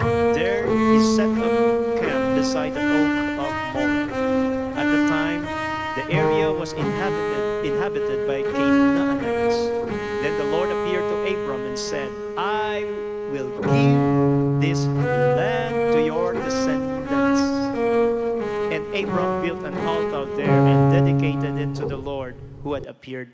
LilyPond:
\new Staff \with { instrumentName = "double bass" } { \time 4/4 \tempo 4 = 88 ais4 a4 ais4 c'4 | d'4 dis'8 d'8 c'4 d'4 | dis'4 dis4 gis2~ | gis8 cis'4 ais4 gis4.~ |
gis1 | cis2 b4 ais4 | c'4 cis'4 ais4 gis4 | fis4 gis4 cis2 | }